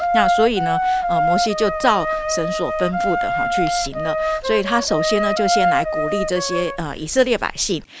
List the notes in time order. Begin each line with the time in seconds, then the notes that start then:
0.00 F5
0.54 F#5
1.02 F5
1.47 D#5
2.91 F5
3.92 D#5
4.42 C5
4.62 C#5
4.87 D#5
5.36 F5
5.83 D#5
6.33 C#5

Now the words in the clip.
那所以呢，呃，摩西就照神所吩咐的哈去行了。所以他首先呢，就先来鼓励这些呃以色列百姓，